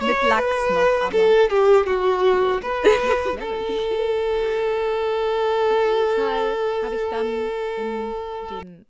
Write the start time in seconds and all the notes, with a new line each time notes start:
0.00 C#5
0.35 B4
1.12 A4
1.50 G4
1.86 F#4
2.61 B4
3.40 A4